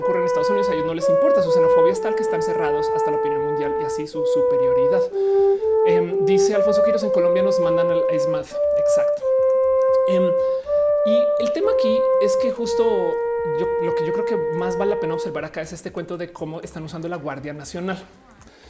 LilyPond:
\new Staff \with { instrumentName = "horn" } { \time 4/4 \tempo 4 = 124 b'2 cis''4 b'4 | a'1~ | a'8 b'2 g'4 a'8~ | a'8 g'4 d''4 c''4.~ |
c''4. d''4. c''4~ | c''2 d''2 | c''2 ais'2~ | ais'1 | }